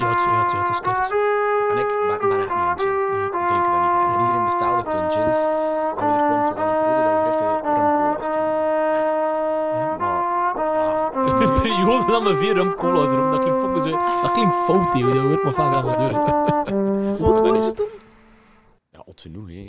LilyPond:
\new Staff \with { instrumentName = "trombone" } { \time 4/4 \tempo 4 = 108 f'4. fis'8 gis'2 | g'8 f'8 g'4 f'2~ | f'8. dis'2 d'4 dis'16~ | dis'4.~ dis'16 d'4 dis'4~ dis'16~ |
dis'2 f'4 dis'4 | c'4 f'4 g'4 c'4~ | c'4 f'2 g'4 | f'8 dis'8 d'4 g4 a4 | }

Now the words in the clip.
Ja, het, ja, het, ja, het is kift. En ik ben, ben echt niet aan gin. Ja. Ik drink dat niet. En iedereen bestelde toen gins. En we er kwam toen van een periode dat we vrij veel rum-cola's dronken. Zo. Ja. Maar, ja... Het is een periode dat we vier rum cola's dronken, dat klinkt zo, dat klinkt fout, hoe dat wordt, maar moet door, hè. Wat ik- je toen? Ja, ot genoeg, hè.